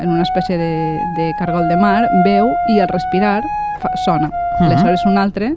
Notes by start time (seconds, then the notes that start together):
0.00 F#5
0.49 G#5
1.44 F5
2.86 F#5
3.29 G#5
3.79 F#5
4.30 F5